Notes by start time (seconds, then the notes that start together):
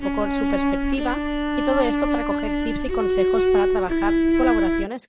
0.00 C#4
0.98 D4
2.89 F#4
3.89 E4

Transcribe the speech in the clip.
poco su perspectiva y todo esto para coger tips y consejos para trabajar colaboraciones